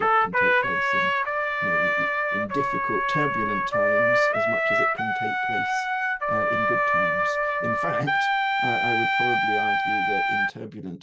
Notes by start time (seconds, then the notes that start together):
0.00 A4
0.33 B4
0.62 C#5
1.25 D5
2.49 C#5
3.71 D5
4.33 E5
4.97 F#5
6.20 D5
8.06 G5